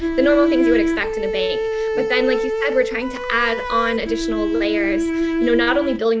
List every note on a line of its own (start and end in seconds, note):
0.00 1.00 E4
1.00 3.00 A4
3.00 4.00 B4
4.05 6.00 E4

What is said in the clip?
the normal things you would expect in a bank. But then, like you said, we're trying to add on additional layers, you know, not only building